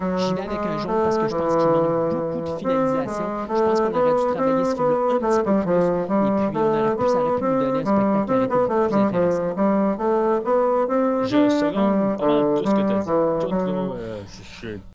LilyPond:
\new Staff \with { instrumentName = "bassoon" } { \time 4/4 \tempo 4 = 138 fis4 gis4 a4 e4~ | e2 c'4 gis4 | a4 b4 c'4 b4 | a8 g8 f4 g4 a4 |
b4 c'4 g4 c'8 b8 | a8 g8 f4 g4 a4 | b4 c'4 d'4 g4 | d4 g4 e4 fis4 | }